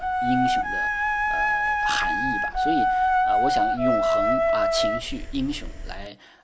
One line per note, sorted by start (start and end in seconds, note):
0.00 0.62 F#5
0.62 2.52 G#5
2.52 3.76 F#5
3.76 5.02 E5